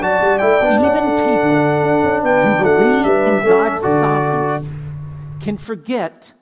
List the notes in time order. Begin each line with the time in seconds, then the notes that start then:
0.00 F#3 F#4 D5 A5
0.21 G3
0.38 A3 E4 G5
0.60 B3 D4
0.83 C#4 F#5
1.01 D4 A4
1.41 D3
1.82 D4
2.03 C#4
2.22 B3 B4 G5
2.62 A3 F#4 F#5
3.03 G3 B4 E5
3.42 A3 C#4 A4
3.82 D3 F#4 D5